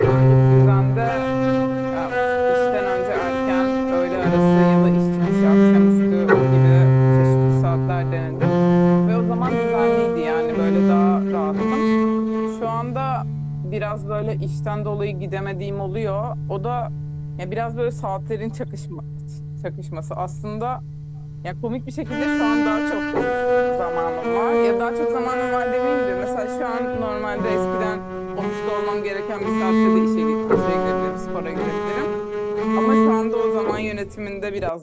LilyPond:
\new Staff \with { instrumentName = "double bass" } { \time 4/4 \tempo 4 = 57 c4 c'4 b4 c'4 | f4 g4 c2 | f4 ais4 g4 a4 | d1~ |
d1~ | d4 d'4 b4 ais4 | b2 fis4 gis4 | a4 fis4 gis4 a4 | }